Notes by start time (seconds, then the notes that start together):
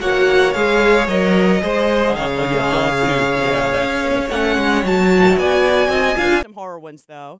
0.00 A#3 F#4 C#5 F#5
0.53 G#3 G#4 F5
1.07 F#3 A#4 D#5
1.60 G#3 G#4 C5
2.15 C#3 C#5 F5
3.77 C#4
4.29 A3 C#4 F#5
4.56 G#3
4.83 F#3 F#4 A5
5.37 B3 D5 G#5
5.88 C4 D#5
6.16 D4 F4 F5